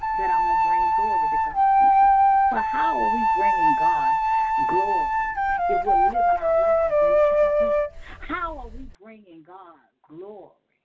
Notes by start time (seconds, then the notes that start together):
0.00 A5
1.52 G5
2.54 A5
5.35 G5
5.58 F5
5.86 G5
6.13 F5
6.40 E5
6.89 D5